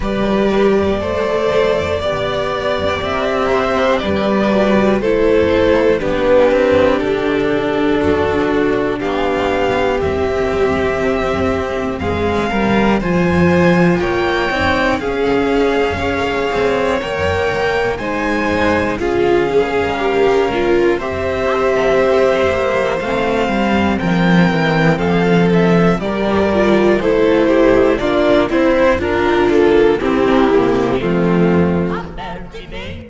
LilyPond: <<
  \new Staff \with { instrumentName = "violin" } { \time 4/4 \tempo 4 = 60 d''2. e''4 | d''4 c''4 b'4 a'4~ | a'4 f''4 e''2 | f''4 gis''4 g''4 f''4~ |
f''4 g''4 gis''4 f''4~ | f''4 e''2 f''4 | g''4 f''8 e''8 d''4 c''4 | d''8 c''8 ais'8 a'8 g'4 f'4 | }
  \new Staff \with { instrumentName = "violin" } { \time 4/4 b'4 c''4 d''4. c''8 | b'4 a'4 g'2 | fis'4 g'2. | gis'8 ais'8 c''4 cis''4 gis'4 |
cis''2 c''4 gis'4 | ais'4 c''2. | ais'4 a'4 ais'4 a'8 g'8 | f'8 e'8 d'4 e'4 c'4 | }
  \new Staff \with { instrumentName = "viola" } { \time 4/4 g'4 a'4 g'2~ | g'8 fis'8 e'4 d'2~ | d'2 c'2~ | c'4 f'4. dis'8 cis'4 |
gis'4 ais'4 dis'4 f'8 gis'8 | g'8 f'8 g'2 c'4~ | c'2 g'8 f'8 e'4 | d'8 e'8 f'4 c'8 ais8 a4 | }
  \new Staff \with { instrumentName = "cello" } { \time 4/4 g4 a4 b4 c'4 | g4 a4 b8 c'8 d'4~ | d'4 b4 c'2 | gis8 g8 f4 ais8 c'8 cis'4~ |
cis'8 c'8 ais4 gis4 cis'4~ | cis'4 c'4. ais8 a8 g8 | f8 e8 f4 g4 a4 | ais8 c'8 d'8 ais8 c'8 c8 f4 | }
>>